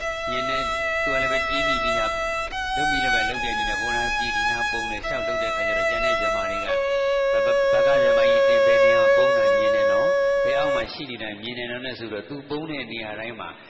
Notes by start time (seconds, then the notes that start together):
0.00 E5
2.51 F#5
3.33 G#5
5.03 E5
6.67 C#5